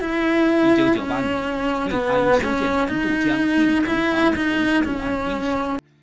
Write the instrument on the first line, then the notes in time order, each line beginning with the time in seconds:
cello
0.00 E4
0.96 C#4
1.90 B3
2.43 C#4
2.88 D#4
3.86 E4
4.35 D#4
4.84 C#4